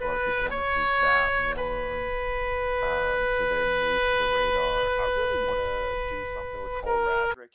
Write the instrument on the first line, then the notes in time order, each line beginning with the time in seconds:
oboe
0.00 B4
0.50 C#5
1.56 B4
6.85 A#4